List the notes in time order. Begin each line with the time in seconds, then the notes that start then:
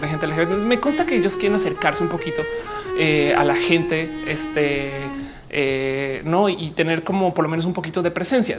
0.00 G#4
0.85 D#4
1.06 F4
1.29 F#4
1.75 G#4
2.18 A#4
2.65 G#4
2.84 F#4
3.05 F4
3.96 D#4
4.87 C#4